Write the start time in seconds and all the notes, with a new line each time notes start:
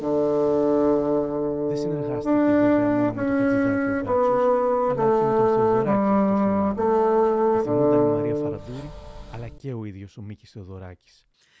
0.00 D3
2.23 D4
3.15 C#4
4.05 B3
4.96 A3
5.85 G3
6.76 A3
7.64 D3